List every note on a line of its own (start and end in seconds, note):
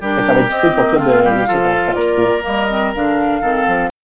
0.00 0.49 G3
0.00 0.48 D4
0.00 0.98 G4
0.00 0.49 A#4
0.48 1.45 C4
0.48 0.74 C4
0.48 0.98 D#5
0.76 0.97 A#3
0.97 1.21 A3
0.97 1.22 F4
0.97 1.93 F5
1.24 1.48 G3
1.24 1.47 G4
1.45 1.95 F3
1.45 2.42 F4
1.45 1.95 A4
1.93 2.44 A#3
1.93 3.41 A#4
1.93 2.42 D5
2.42 2.94 G3
2.42 2.66 A#3
2.42 2.92 D#5
2.70 2.94 C4
2.94 3.41 D3
2.94 3.42 D4
2.94 3.90 F5
3.41 3.66 D#3
3.41 3.90 C4
3.41 3.90 A4
3.67 3.90 F3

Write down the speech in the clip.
ça va être difficile pour toi de réussir ton stage 3.